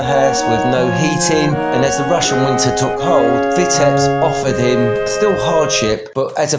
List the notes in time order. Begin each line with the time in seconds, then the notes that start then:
0.00 A#3 C#4 C#5 F#5
0.37 D#4
0.75 F3 F4 G#5
1.16 C5
1.49 A#3 D#4 C#5 F#5
1.89 C#4
2.24 C4 G#4 D#5
2.97 C#4 C#5 F5
3.74 C#3
4.44 G#3 C5 D#5